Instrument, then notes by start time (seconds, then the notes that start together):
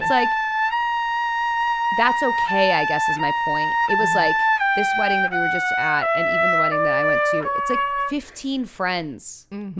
trumpet
0.00 A5
0.71 A#5
2.47 A5
3.18 A#5
3.89 A5
4.59 G5
5.31 F#5
6.01 E5
6.71 D5
7.43 C#5